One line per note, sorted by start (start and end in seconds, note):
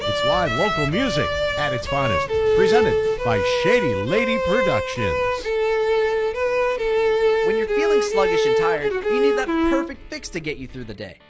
0.00 0.45 D5
0.46 0.91 E5
0.92 1.82 D5
1.85 2.28 C#5
2.28 3.17 A4
3.17 4.06 B4
4.06 4.95 C5
4.95 5.40 B4
5.43 6.33 A4
6.33 6.77 B4
6.77 7.67 A4
7.67 8.11 G#4
8.11 8.78 A4
8.82 8.90 G#4
8.90 9.01 F#4
9.03 9.46 G#4
9.46 9.91 E4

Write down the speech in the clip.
It's live local music at its finest. Presented by Shady Lady Productions. When you're feeling sluggish and tired, you need that perfect fix to get you through the day.